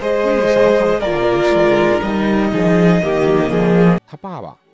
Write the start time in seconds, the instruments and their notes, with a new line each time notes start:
0.00 cello G#3, viola G#4, violin C5 D#5
1.00 cello A#3, viola F4, violin A#4 D5
1.50 cello G#3
2.02 cello G3, viola D#4, violin D#5
2.51 cello F3, violin G#4
3.02 cello D#3, viola A#3, violin G4
3.50 cello F3, violin G#4